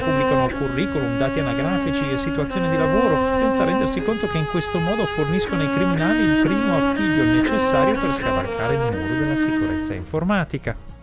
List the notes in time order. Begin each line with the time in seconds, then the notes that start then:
0.00 C4
0.52 C#4
2.50 C4
3.98 G#4
5.47 C#4
5.98 D#4
6.46 C#4
6.95 D#4
7.47 C4
7.95 C#4
8.21 C4
8.44 A#3
8.92 D#4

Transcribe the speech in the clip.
pubblicano curriculum, dati anagrafici e situazioni di lavoro, senza rendersi conto che in questo modo forniscono ai criminali il primo appiglio necessario per scavalcare il muro della sicurezza informatica.